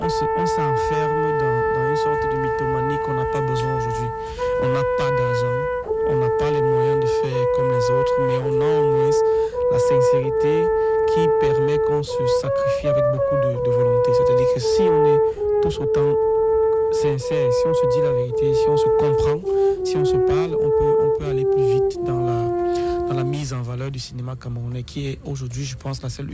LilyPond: \new Staff \with { instrumentName = "horn" } { \time 4/4 \tempo 4 = 82 a'1~ | a'2 b'2 | a'2 b'4. a'8~ | a'4 b'4 a'2~ |
a'8 b'8 cis''8 d''8 cis''8 b'4. | a'4 gis'8 a'2 b'8~ | b'4 a'4. g'8 fis'4 | a'4 g'4 f'2 | }